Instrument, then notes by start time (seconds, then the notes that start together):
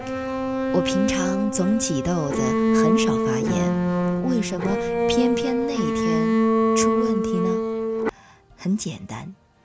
double bass
0.00 C4
2.33 A3
3.48 F3
4.65 A#3
5.75 A3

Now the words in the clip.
我平常总挤痘子，很少发炎，为什么偏偏那天出问题呢？很简单，